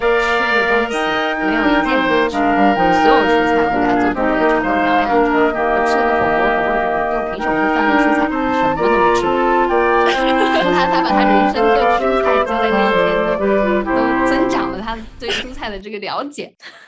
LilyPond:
<<
  \new Staff \with { instrumentName = "flute" } { \time 4/4 \tempo 4 = 130 f''2 g''2~ | g''4 f''4 g''4 f''4~ | f''4 dis''4 f''4. dis''8~ | dis''1 |
g''2 a''4 ais''4 | a''4 g''2 a''4 | g''4 f''4 e''4 f''8 g''8 | d''2 c''2 | }
  \new Staff \with { instrumentName = "oboe" } { \time 4/4 d''2 dis''4 ais'4 | c''4 ais'2.~ | ais'8 gis'8 g'4 c''4 ais'4 | g'1 |
ais'2 c''4 d''4 | a'4 d''4 c''2 | b'4 c''8 d''8 e''8 d''8 c''4~ | c''4 b'4 g'2 | }
  \new Staff \with { instrumentName = "clarinet" } { \time 4/4 ais'2. dis'4~ | dis'4 d'4 dis'2 | d'4 dis'2 d'4 | ais1 |
dis'2. f'4~ | f'2 e'4 f'8 e'8 | d'4 a'4 g'4 a'4~ | a'4 g'8 f'8 e'2 | }
  \new Staff \with { instrumentName = "bassoon" } { \time 4/4 ais2 dis'4. d'8 | c'8 ais8 gis8 g8 f8 dis8 ais4 | ais,4 c'8 ais8 gis4 ais4 | dis1 |
dis'4 d'4 c'4 ais4 | c'4 ais4 c'4 f4 | g4 a8 b8 c'8 b8 a8 g8 | f4 g4 c2 | }
>>